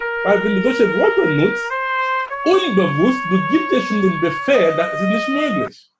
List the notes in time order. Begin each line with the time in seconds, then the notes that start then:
0.00 A#4
1.70 C5
2.29 C#5
4.52 D#5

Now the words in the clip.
Weil wenn du solche Worte nutzt, unbewusst, du gibst dir schon den Befehl, dass es ist nicht möglich.